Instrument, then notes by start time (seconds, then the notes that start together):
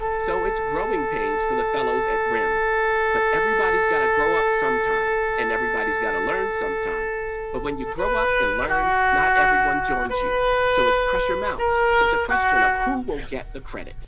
oboe
0.00 A4
7.97 B4
8.68 F#4
10.09 B4
11.58 A#4
12.28 F#4